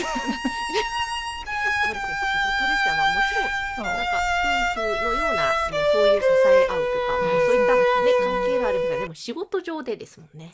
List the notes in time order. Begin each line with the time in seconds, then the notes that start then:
0.00 A#5
1.46 G#5
1.94 G5
3.83 F5
4.76 E5
5.71 D5
6.21 C5
6.68 B4